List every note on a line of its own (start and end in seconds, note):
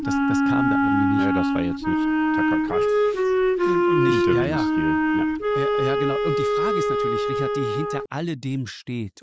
0.00 1.79 C#4
1.80 2.68 D#4
2.68 3.13 G#4
3.13 3.56 F#4
3.56 4.46 F4
4.47 5.37 D#4
5.39 8.06 G#4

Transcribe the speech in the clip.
das, das kam da irgendwie nicht. Ja, das war jetzt nicht Carlson. Nicht, ja, ja. ja. Ja, ja, genau. Und die Frage ist natürlich, Richard, die hinter alledem steht.